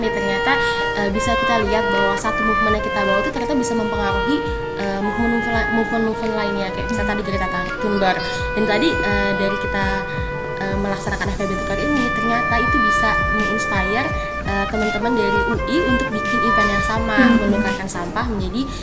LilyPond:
\new Staff \with { instrumentName = "oboe" } { \time 4/4 \tempo 4 = 108 ais'2 c''4 ais'4 | d''4 c''4 ais'2~ | ais'4 gis'2 ais'4 | b'4 cis''4 b'2~ |
b'1~ | b'8 d''2.~ d''8~ | d''2 dis''8 f''8 ais'4 | c''4 d''4. c''4 b'8 | }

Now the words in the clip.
nih ternyata eh, bisa kita lihat bahwa satu movement yang kita bawa itu ternyata bisa mempengaruhi eh, movement-movement movement-movement lainnya. Kayak misalnya tadi Greta Thunberg. Dan tadi eh, dari kita eh, melaksanakan FEB Tukar ini ternyata itu bisa menginspire eh, teman-teman dari UI untuk bikin event yang sama menukarkan sampah menjadi